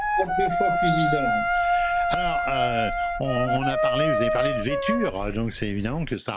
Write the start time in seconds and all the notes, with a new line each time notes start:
0.00 G#5
0.27 F#5
0.48 F5
3.23 D#5
3.46 F5
3.60 F#5
3.70 D#5
4.67 C#5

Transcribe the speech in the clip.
Deux fois plus isolant. Alors, euh, on, a parlé, vous avez parlé de vêture, donc c'est évidemment que ça